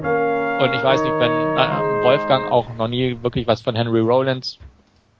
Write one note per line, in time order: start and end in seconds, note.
0.00 0.87 A#3
0.00 0.85 C#4
0.00 1.70 A#4
0.00 0.87 F5
0.87 1.71 D#3
0.87 2.57 D#4
0.87 1.70 C#5
1.70 2.56 G#3
1.70 2.55 G#4
1.70 2.55 C5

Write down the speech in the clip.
Und ich weiß nicht, wenn Wolfgang auch noch nie wirklich was von Henry Rollins